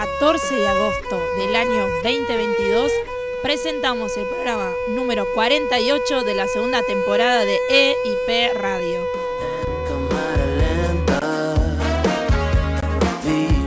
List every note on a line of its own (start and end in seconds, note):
0.00 1.02 C#5
1.04 2.02 B4
2.02 3.04 A#4
3.06 11.20 B4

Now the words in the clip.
14 de agosto del año 2022 presentamos el programa número 48 de la segunda temporada de EIP Radio.